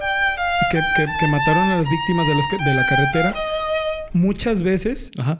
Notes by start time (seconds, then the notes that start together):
0.00 G5
0.37 F5
0.74 G5
1.06 A5
1.85 A#5
2.58 G5
3.13 F5
3.34 D#5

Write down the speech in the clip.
que, que- que mataron a las víctimas de, los, que- de la carretera, muchas veces Ajá.